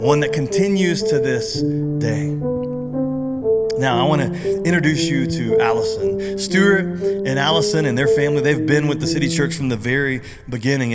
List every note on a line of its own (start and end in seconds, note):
0.00 0.49 A3
0.49 0.99 G3
0.99 1.50 A3
1.54 2.41 D3
2.41 2.91 B3
2.93 3.42 C4
3.42 3.90 A3
3.90 4.41 F3
4.43 4.68 G3
4.68 4.94 F3
4.94 5.45 E3
5.47 5.98 A3
5.98 6.49 G3
6.49 7.00 F3
7.00 7.48 G3
7.48 7.99 G#3
8.02 8.51 A3
8.51 9.01 D#3
9.02 9.52 E3